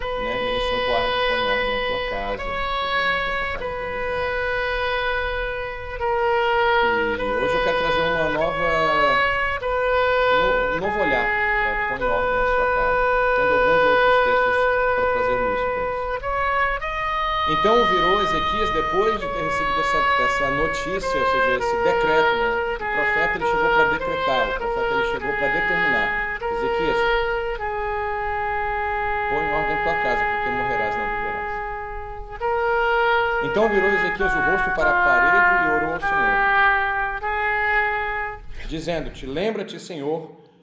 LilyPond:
\new Staff \with { instrumentName = "oboe" } { \time 4/4 \tempo 4 = 50 b'2 cis''4 b'4~ | b'4 ais'4 b'4 cis''4 | b'4 gis'4 b'2~ | b'4. cis''8 dis''2 |
cis''4. c''8 ais'4 gis'8 ais'8 | c''8 ais'8 gis'4 ais'4 gis'4~ | gis'2. ais'4 | gis'8 fis'8 f'4 g'4 gis'4 | }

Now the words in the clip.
né, ministrando, põe ordem a tua casa, ou seja, mantenha a tua casa organizada. E hoje eu quero trazer uma nova, um novo olhar para põe ordem a sua casa, tendo alguns outros textos para trazer luz para isso. Então virou Ezequias depois de ter recebido essa, essa notícia, ou seja, esse decreto, né? O profeta ele chegou para decretar, o profeta ele chegou para determinar. Ezequias, põe em ordem a tua casa, porque morrerás não viverás. Então virou Ezequias o rosto para a parede e orou ao Senhor, dizendo-te: Lembra-te, Senhor,